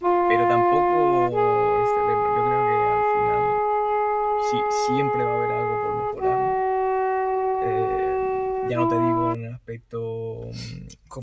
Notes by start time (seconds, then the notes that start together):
0.01 F4
1.30 G#4
6.15 F#4
8.72 E4